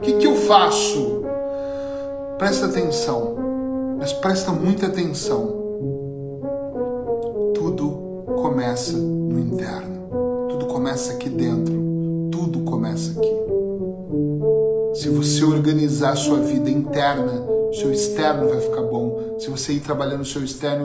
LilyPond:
\new Staff \with { instrumentName = "tuba" } { \time 4/4 \tempo 4 = 98 gis2 cis'2 | c'8 ais4 c'4 cis'4 fis8~ | fis8 gis4 cis4 cis'8 b8 ais8 | gis8 fis4 b4 e4 fis8~ |
fis8 b2 e4.~ | e4. a8 g8 fis8 d8 a8~ | a8 d2 d'4 cis'8 | b8 a8 gis4 a2 | }